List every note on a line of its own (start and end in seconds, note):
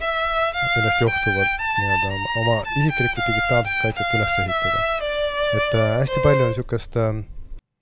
0.00 0.53 E5
0.53 1.06 F5
1.07 1.58 G5
1.58 2.10 A5
2.10 2.62 A#5
2.64 2.89 A5
2.89 3.15 G5
3.16 3.65 F5
3.65 3.91 G5
3.95 4.48 F5
4.48 5.00 E5
5.00 6.05 D5
6.07 6.59 C5